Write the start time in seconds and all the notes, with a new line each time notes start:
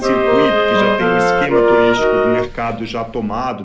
0.00 C4 G4 C5 D#5
0.25 A#3
0.49 G#3 G#4
0.73 G3
0.98 F3 A4 F5
1.47 A#3 F4 A#4 D5
1.95 D#3 F#4 D#5